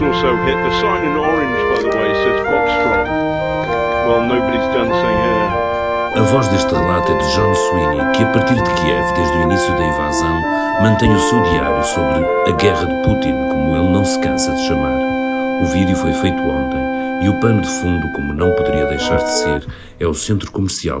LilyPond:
<<
  \new Staff \with { instrumentName = "trumpet" } { \time 4/4 \tempo 4 = 98 c''2 d''4 dis''4 | f''4 g''2. | a''4 g''2 a''4~ | a''4 g''4 a''4. g''8 |
a''2. g''4 | f''8 g''2.~ g''8~ | g''1~ | g''2 fis''2 | }
  \new Staff \with { instrumentName = "horn" } { \time 4/4 a'2 ais'2~ | ais'4. c''8 d''4 c''4~ | c''4 d''4 c''2~ | c''1~ |
c''4 e''4 a'4 d''8 c''8~ | c''8 d''8 c''2.~ | c''1~ | c''2 cis''4 b'8 a'8 | }
  \new Staff \with { instrumentName = "trombone" } { \time 4/4 f'2. g'4 | d'4 dis'4 f'4 e'4 | f'2 e'4 f'4~ | f'4 e'4 f'2~ |
f'4 e'4 f'4. e'8 | f'4 e'2.~ | e'1~ | e'2. dis'4 | }
  \new Staff \with { instrumentName = "tuba" } { \time 4/4 f2 ais8 gis8 g4 | ais4 dis4 ais4 c'4 | f4 ais4 c'4 f8 g8 | a4 c'4 f4 f'4~ |
f'8 e'8 d'8 cis'8 d'8 c'8 ais8 c'8 | a8 ais8 c'2.~ | c'1~ | c'2 a4 b4 | }
>>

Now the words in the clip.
also hit. The sign in orange, by the way, says Foxtrot. Well, nobody's dancing here. A voz deste relato é de John Sweeney, que a partir de Kiev, desde o início da invasão, mantém o seu diário sobre a guerra de Putin, como ele não se cansa de chamar. O vídeo foi feito ontem e o pano de fundo, como não poderia deixar de ser, é o centro comercial